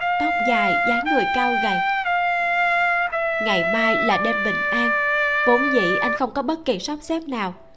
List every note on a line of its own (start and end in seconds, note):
0.00 1.03 F5
1.05 2.05 G5
2.05 3.08 F5
3.12 4.11 E5
4.11 6.17 D5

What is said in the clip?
tóc dài, dáng người cao gầy. Ngày mai là đêm bình an, vốn dĩ anh không có bất kỳ sắp xếp nào.